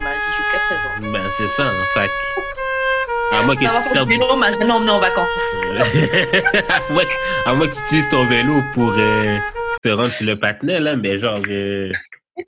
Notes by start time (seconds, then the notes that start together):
0.00 G#4
1.02 C#5
2.56 C5
3.07 A#4
3.55 G#4
4.05 A#4
6.75 C5
7.75 G#4
8.78 A#4
9.25 G#4
9.55 A#4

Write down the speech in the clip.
ma vie jusqu'à présent. Ben, c'est ça, hein. Fait que- À moins que tu serves vélo m'a jamais emmené en vacances. à, moins que, à moins que tu utilises ton vélo pour euh, te rendre sur le patinet, là, mais genre, euh,